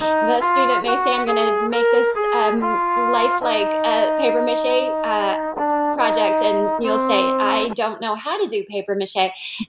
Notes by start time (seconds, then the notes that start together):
0.00 D#4
0.40 F4
0.87 F#4
1.27 G#4
1.71 A#4
2.15 G#4
2.61 F4
3.42 D#4
5.58 D4
5.98 D#4
6.82 C4